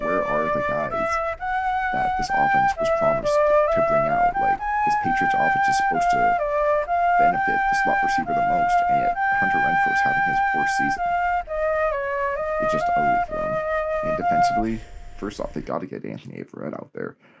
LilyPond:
\new Staff \with { instrumentName = "flute" } { \time 4/4 \tempo 4 = 131 d''2 e''4 fis''4~ | fis''4 g''4 e''4 d''4 | e''4 f''8 g''8 gis''4 g''4~ | g''4 f''4 d''4 f''4 |
g''2 f''2 | g''1 | f''4 dis''4 cis''4 dis''4 | f''4 dis''2 f''4 | }